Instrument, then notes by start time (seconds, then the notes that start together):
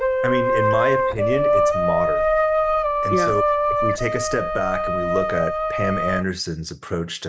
flute
0.00 C5
1.17 D5
1.70 D#5
2.84 D5
3.97 D#5